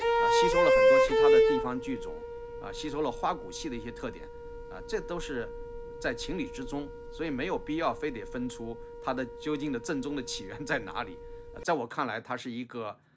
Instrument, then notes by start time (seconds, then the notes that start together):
violin
0.00 A#4
0.52 C5
1.09 A4
1.64 A#4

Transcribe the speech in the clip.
啊，吸收了很多其他的地方剧种啊，吸收了花鼓戏的一些特点啊，这都是。在情理之中，所以没有必要非得分出它的究竟的正宗的起源在哪里。呃，在我看来，它是一个